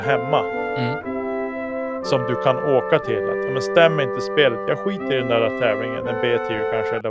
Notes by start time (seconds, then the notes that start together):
0.00 A3 C4 A4 F5
0.51 B3 D4
1.01 C4 E4 G4 E5
1.52 C5
2.01 F#3 A4 D5
3.03 G3 G4 B4
4.98 C4 C5 E5
6.01 B3 A4 F#5
6.53 A3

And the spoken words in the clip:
hemma. Mm. Som du kan åka till. Att, ja, men stämmer inte spelet, jag skiter i den där tävlingen, en B-tier kanske, eller